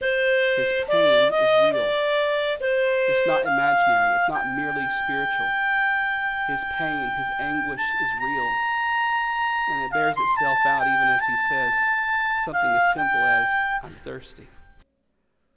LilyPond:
\new Staff \with { instrumentName = "clarinet" } { \time 4/4 \tempo 4 = 139 c''2 d''4 dis''4 | d''2 c''2 | f''2 g''2~ | g''1~ |
g''2 a''4 ais''4~ | ais''2. f''8 c'''8 | a''4 g''4 a''2~ | a''4 f''4 g''2 | }